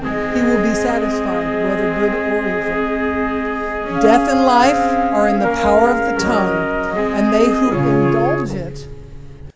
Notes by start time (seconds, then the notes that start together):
0.00 G#3 C4 G#4
0.07 D#5
3.84 C#4
3.92 F5
4.65 C4
5.41 A#3 A#4
5.79 G#3
6.20 F#3 D#5
6.95 G#3 C4 G#4
7.71 C#3 F4 C#5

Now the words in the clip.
he will be satisfied, whether good or evil. Death and life are in the power of the tongue, and they who indulge it